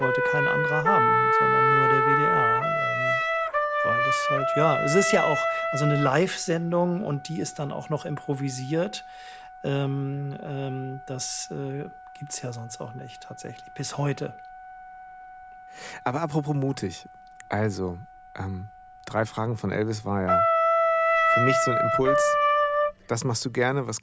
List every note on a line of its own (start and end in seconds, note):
0.00 0.84 B4
0.84 2.60 A4
2.60 3.48 E5
3.52 4.38 D5
4.38 6.13 E5
6.13 20.25 F#5
20.27 22.03 E5
22.05 22.93 D5